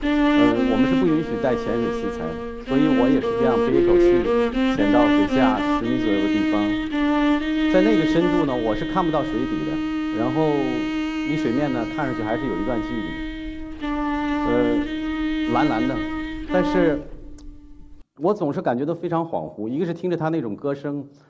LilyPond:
\new Staff \with { instrumentName = "viola" } { \time 4/4 \tempo 4 = 113 d'4 c'4 ais2~ | ais4 c'4 ais4 f4 | ais8 c'8 d'4 c'8 d'8 dis'4~ | dis'4 d'4 dis'4. d'8 |
dis'1~ | dis'1~ | dis'2 d'2 | dis'2. d'4 | }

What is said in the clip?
呃，我们是不允许带潜水器材的，所以我也是一样，憋一口气潜到水下十米左右的地方，在那个深度呢，我是看不到水底的，然后离水面呢看上去还是有一段距离，呃，蓝蓝的，但是我总是感觉到非常恍惚，一个是听着他那种歌声，